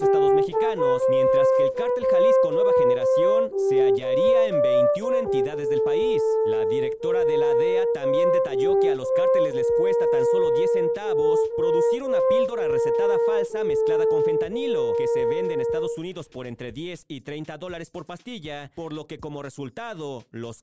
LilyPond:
\new Staff \with { instrumentName = "horn" } { \time 4/4 \tempo 4 = 120 g'4 a'8 b'8 c''4. b'8 | c''4 b'4 c''4 g'4 | c''4 d''4 c''8 g'8 a'4~ | a'2 ais'2 |
c''4 g'4 c''4 ais'4~ | ais'2 a'4 ais'4 | c''4 ais'2 a'4~ | a'4 ais'2. | }